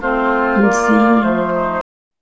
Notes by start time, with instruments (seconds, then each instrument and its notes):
0.00 bassoon A3, clarinet C4, oboe F4, flute C5
0.60 bassoon A#3, clarinet A#3, flute D5
1.21 bassoon F3, clarinet A3, flute C5
1.53 oboe D#4